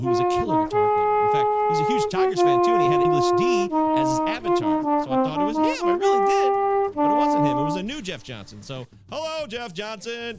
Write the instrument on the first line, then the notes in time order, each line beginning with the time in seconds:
saxophone
0.00 F4
0.44 D#4
0.70 G#4
2.10 F#4
2.32 F4
3.67 D#4
4.40 F4
4.60 D#4
4.81 D4
5.07 C4
5.32 D4
5.51 D#4
5.77 F4
5.97 G4
6.93 D4